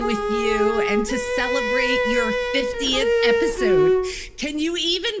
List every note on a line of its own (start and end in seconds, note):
0.00 1.08 G#4
1.08 2.73 B4
2.73 2.87 A#4
2.92 3.00 G#4
3.00 3.55 A#4
3.57 4.12 F#4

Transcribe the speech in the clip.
with you and to celebrate your 50th episode. Can you even